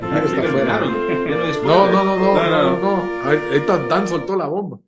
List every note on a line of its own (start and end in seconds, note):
0.00 0.42 F3
0.00 0.42 C4
0.00 1.71 F4
0.00 0.42 A4
0.42 0.85 A#3
0.42 0.85 D5
0.86 1.29 A3
0.86 1.29 C4
0.86 1.28 C5
1.28 1.50 A#3
1.28 1.48 A#3
1.28 1.60 D5
1.48 1.72 A3
1.48 1.70 D4
1.62 1.70 F5
1.70 2.15 G3
1.70 2.15 G4
1.70 2.14 A#4
1.70 2.56 D#5
2.15 2.57 A3
2.15 4.29 F4
2.15 2.59 C5
2.57 4.29 A#3
2.57 4.29 A#4
2.57 4.29 D5